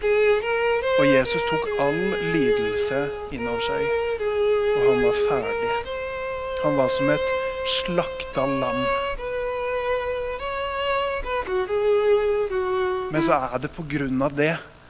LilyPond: \new Staff \with { instrumentName = "violin" } { \time 4/4 \tempo 4 = 144 gis'4 ais'4 c''4 ais'4 | gis'1 | ais'2 gis'2~ | gis'4 ais'4 c''2~ |
c''1 | cis''2 b'2~ | b'4 cis''2 b'8 fis'8 | gis'2 fis'4. e'8 | }